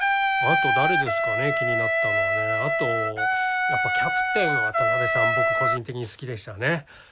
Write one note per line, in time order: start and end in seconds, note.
0.00 1.04 G5
1.06 3.14 E5
3.16 4.73 F#5
4.73 5.77 E5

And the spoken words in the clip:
あと誰ですかね気になったのはね。あとやっぱキャプテン渡辺さん僕個人的に好きでしたね。